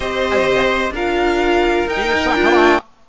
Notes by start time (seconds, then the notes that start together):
0.00 C4 G4 C5 D#5
0.90 D4 F4 A#4 F5
1.87 D#4 G5
2.33 D4 F4